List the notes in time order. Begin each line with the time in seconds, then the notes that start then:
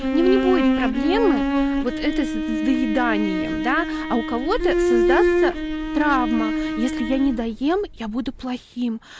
0.00 C4
0.93 C#4
1.85 D#4
4.59 F4
5.53 D#4